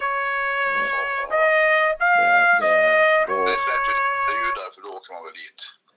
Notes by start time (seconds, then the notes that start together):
0.00 C#5
1.30 D#5
2.00 F5
2.61 D#5
3.28 C#5